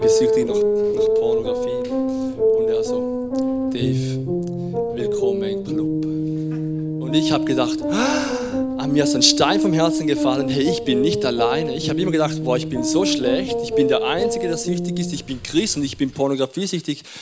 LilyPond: \new Staff \with { instrumentName = "tuba" } { \time 4/4 \tempo 4 = 127 a4 gis4 a4 b4 | c'4 a4 b4 c'4 | c4 f4 ais8 gis8 g4 | dis2. dis'4~ |
dis'8 d'8 c'8 b8 c'4 d'4 | dis'4. d'8 c'8 ais8 gis4 | ais4 dis2 dis'8 d'8 | c'8 ais8 a4 ais4 f4 | }